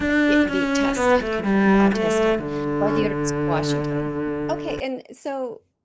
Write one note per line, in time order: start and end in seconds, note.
0.00 0.48 D4
0.48 0.96 C#4
0.96 1.20 B3
1.21 1.43 A3
1.43 1.91 G3
1.92 2.38 A3
2.38 4.78 D3